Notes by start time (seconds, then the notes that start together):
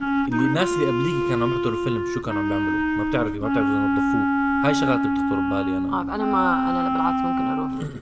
0.00 C#4
0.28 D#4
0.56 F4
2.26 D#4
3.38 C#4
6.15 C4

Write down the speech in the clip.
اللي الناس اللي قبليكي كانوا عم يحضروا الفيلم شو كانوا عم بيعملوا؟ ما بتعرفي ما بتعرفي إذا نظفوه. هاي شغلات اللي بتخطر ببالي أنا. آه أنا ما أنا لا بالعكس ممكن أروح.